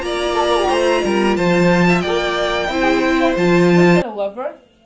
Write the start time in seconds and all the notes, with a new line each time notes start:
0.00 A#3 F4 D5 A#5
0.68 A3 C5
1.04 G3 A#4
1.36 F3 C5 A5
1.89 E5
2.00 A#3 D5 G5
2.69 C4 E4 C5
3.36 F3 F4 A5